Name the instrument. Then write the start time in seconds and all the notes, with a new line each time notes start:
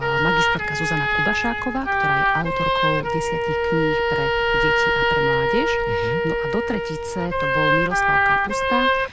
oboe
0.01 A#4
0.58 G#4
1.85 G4
2.44 C5
3.03 A#4
7.30 C5
7.90 G4
8.49 C5